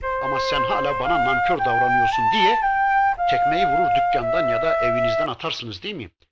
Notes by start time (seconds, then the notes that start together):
0.01 C5
1.03 F5
1.58 G5
2.11 A5
2.62 G5
3.17 F5
4.21 E5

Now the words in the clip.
ama sen hala bana nankör davranıyorsun diye tekmeyi vurur dükkandan ya da evinizden atarsınız değil mi?